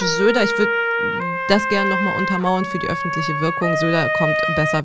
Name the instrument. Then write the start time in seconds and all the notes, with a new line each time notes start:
trumpet
0.00 A#4
1.19 C5
2.44 C#5
3.61 D#5